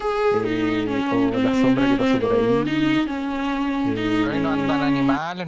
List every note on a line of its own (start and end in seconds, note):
0.00 0.44 G#4
0.44 0.86 D#4
0.86 1.31 C#4
1.32 1.76 C4
1.76 1.98 C#4
1.98 2.20 C4
2.20 2.65 A#3
2.66 3.07 D#4
3.07 3.95 C#4
3.96 4.29 D#4
4.30 5.18 C#4